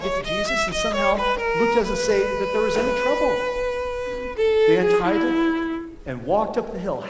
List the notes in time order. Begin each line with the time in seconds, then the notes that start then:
0.00 C#5
0.24 D#5
0.47 E5
0.71 D#5
0.92 C#5
1.18 B4
1.37 A#4
1.83 B4
4.37 A4
4.82 G#4
5.04 E4